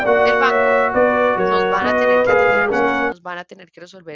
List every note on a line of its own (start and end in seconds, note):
0.00 0.93 A#3
0.00 2.26 F#4
0.00 0.44 D5
0.00 0.48 F#5
0.48 0.92 C#5
0.48 0.92 E5
0.93 1.36 B3
0.93 1.36 B4
0.93 1.37 D5
1.36 1.80 F#3
1.36 1.81 A#4
1.36 1.82 C#5
1.81 2.25 B3
1.81 2.67 B4
1.81 2.26 D#5
2.26 2.49 A#3
2.26 2.69 G#4
2.26 2.70 F5
2.49 2.71 G#3
2.67 3.12 A#3
2.67 3.12 C#4
2.67 3.11 A#4
2.67 3.12 F#5